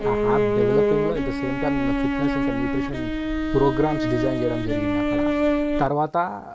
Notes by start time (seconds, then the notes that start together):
0.00 G#3
1.15 C#4
2.92 D#4
4.67 D4